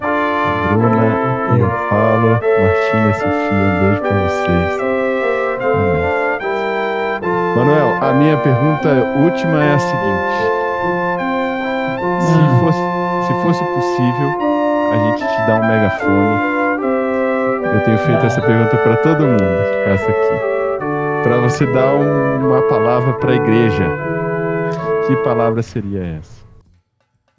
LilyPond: <<
  \new Staff \with { instrumentName = "trumpet" } { \time 4/4 \tempo 4 = 75 d''4 a'4 d''4 e''4 | f''4 g''4 e''4 f''4 | g''4 a''4 g''2 | a''2 g''4 a''4~ |
a''2 ais''4 a''8 g''8 | f''4 e''4 g''4 fis''4 | e''2 d''4 e''8 d''8 | cis''4 b'2 cis''4 | }
  \new Staff \with { instrumentName = "horn" } { \time 4/4 a'2 ais'8 d''8 cis''4 | d''2 c''2 | ais'4 a'4 d''4 c''4~ | c''1~ |
c''2 d''4 e''4 | a'8 b'8 c''4 d''2~ | d''4 cis''4 a'4 b'4 | a'2 gis'4 a'4 | }
  \new Staff \with { instrumentName = "trombone" } { \time 4/4 f'4 e'4 f'4 a'4~ | a'4 g'2 c'8 d'8 | e'4 f'2 e'4 | f'2~ f'8 e'8 f'4~ |
f'2. e'4 | f'4 g'2 a'4 | b'4 a'8 g'8 fis'4 e'4~ | e'4 fis'4 e'2 | }
  \new Staff \with { instrumentName = "tuba" } { \time 4/4 d'4 c'4 ais4 a4 | d'4 b4 c'8 ais8 a4 | g4 f4 ais4 c'4 | f8 g8 a8 f8 c'4 f4~ |
f4 f'4 d'4 cis'4 | d'4 c'4 b4 a4 | g4 a4 d4 gis4 | a4 d4 e4 a4 | }
>>